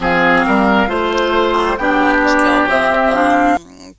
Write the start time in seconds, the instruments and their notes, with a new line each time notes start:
0.00 bassoon F3, clarinet C4, oboe G#4, flute F5
0.46 bassoon G3, oboe A#4
0.87 bassoon A3, clarinet F4, oboe C5, flute C5
1.77 bassoon B3, clarinet D4, oboe G4, flute G5
2.23 flute D5
2.68 bassoon C4, clarinet C4, flute E5
3.13 clarinet D4, flute F5